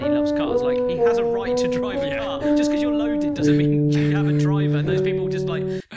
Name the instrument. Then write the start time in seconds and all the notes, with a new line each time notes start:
tuba
0.00 D4
0.50 B3
0.97 A#3
1.45 B3
1.92 C#4
2.41 D4
3.38 D3
4.85 F#3